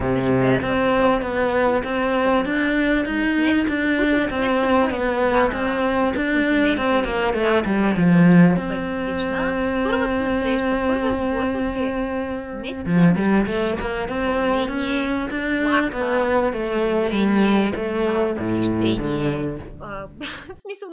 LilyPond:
\new Staff \with { instrumentName = "cello" } { \time 4/4 \tempo 4 = 98 c4 c'4 b4 c'4 | d'4 dis'4 d'4 c'4 | b4 c'4 d'4 c'8 ais8 | a8 g8 f4 c'2~ |
c'1~ | c'4 f8 g8 a8 ais8 c'4 | cis'4 d'4 b4 a4 | g4 a4 a,4 d4 | }